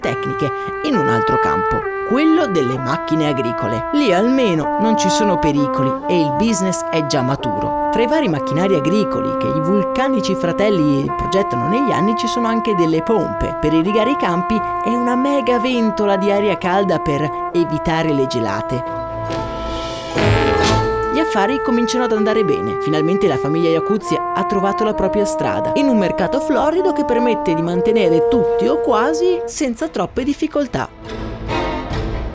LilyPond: \new Staff \with { instrumentName = "trombone" } { \time 4/4 \tempo 4 = 65 g'4 a'4 g'4 e'4~ | e'4 d'4 c'8 d'8 e'4 | d'4 c'2. | f'2 e'4 f'4~ |
f'4 e'4 f'4 e'4~ | e'2 a'2 | g'2 f'4 dis'4~ | dis'4 d'4 ais2 | }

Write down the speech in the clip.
tecniche in un altro campo, quello delle macchine agricole. Lì almeno non ci sono pericoli e il business è già maturo. Tra i vari macchinari agricoli che i vulcanici fratelli progettano negli anni ci sono anche delle pompe per irrigare i campi e una mega ventola di aria calda per evitare le gelate. Gli affari cominciano ad andare bene. Finalmente la famiglia Iacuzzi ha trovato la propria strada, in un mercato florido che permette di mantenere tutti o quasi senza troppe difficoltà.